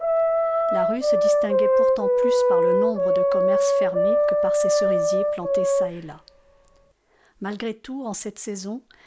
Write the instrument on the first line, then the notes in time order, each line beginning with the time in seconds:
horn
0.00 E5
1.01 D5
1.48 C5
1.98 B4
2.95 C#5
3.93 D5
5.41 C#5